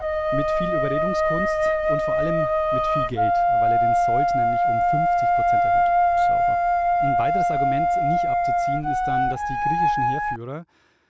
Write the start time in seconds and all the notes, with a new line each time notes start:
0.00 D#5
3.15 F5
8.81 F#5
9.33 G#5